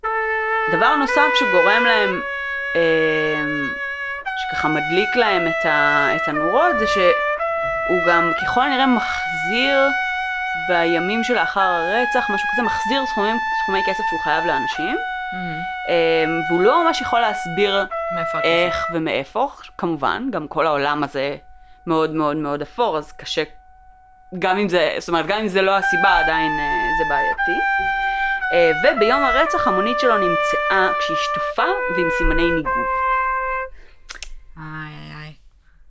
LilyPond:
\new Staff \with { instrumentName = "trumpet" } { \time 4/4 \tempo 4 = 57 a'4 b'4 cis''2 | fis''4 e''4 d''4 e''4 | fis''2. gis''4 | a''2 fis''2~ |
fis''4 e''4 fis''2~ | fis''1~ | fis''8 g''8 a''4 g''4 fis''8 e''8 | d''2 b'4 c''4 | }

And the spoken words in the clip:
דבר נוסף שגורם להם, אמ, שככה מדליק להם את, ה, את הנורות, זה שהוא גם ככל הנראה מחזיר בימים שלאחר הרצח, משהו כזה, מחזיר סכומים, סכומי כסף שהוא חייב לאנשים, מהמם. אמ, והוא לא ממש יכול להסביר? איך ומאיפה, כמובן, גם כל העולם הזה מאוד מאוד מאוד אפור, אז קשה, גם אם זה, זאת אומרת, גם אם זה לא הסיבה, עדיין אה, זה בעייתי. אה, וביום הרצח המונית שלו נמצאה כשהיא שטופה ועם סימני ניגוב. איי איי איי.